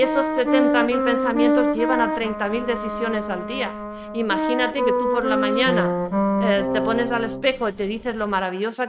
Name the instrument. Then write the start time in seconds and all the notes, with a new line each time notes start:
bassoon
0.00 D#4
0.44 D4
0.90 C4
1.33 D4
1.76 D#4
2.22 G#3
4.29 D#4
4.75 B3
5.21 C4
5.65 F3
6.10 G3
6.54 C3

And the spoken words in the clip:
esos 70.000 pensamientos llevan a 30.000 decisiones al día. Imagínate que tú por la mañana eh, te pones al espejo y te dices lo maravillosa